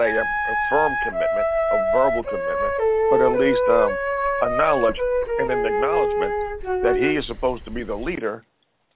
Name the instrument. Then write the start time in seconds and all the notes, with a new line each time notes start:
flute
0.00 G#5
1.11 E5
2.24 C#5
2.78 A4
3.33 B4
3.87 C#5
4.42 D#5
4.65 C#5
4.97 B4
5.26 A#4
5.48 G#4
6.62 F#4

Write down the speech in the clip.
a, a firm commitment, a verbal commitment, but at least um, a knowledge and an acknowledgement that he is supposed to be the leader,